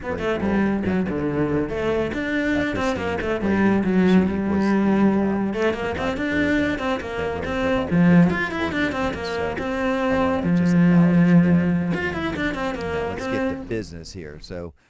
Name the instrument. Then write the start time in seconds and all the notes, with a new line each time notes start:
cello
0.02 B3
0.18 A3
0.40 G3
0.85 F#3
1.09 D3
1.69 A3
2.13 D4
2.75 C4
2.96 A#3
3.21 A3
3.40 G3
3.84 F#3
4.26 G3
5.53 A3
5.73 A#3
5.98 C4
6.16 D4
6.79 C4
7.00 A#3
7.44 C4
7.90 F3
8.30 F4
8.51 E4
8.72 D4
8.91 C4
9.14 A#3
9.58 C4
10.43 F3
11.94 F4
12.13 E4
12.36 D4
12.54 C4
12.74 A#3
13.19 C4